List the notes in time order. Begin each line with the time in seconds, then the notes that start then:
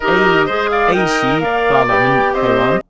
0.00 D#4 G4 A#4 D#5
0.46 G#3 G#4 C5
0.70 D5 F5
0.92 D#4 A#4 D#5 G5
1.39 A#3 D5 F5
1.87 B3 G4 G5
2.33 C4 C5 D#5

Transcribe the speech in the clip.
أي أي شيء طالع من حيوان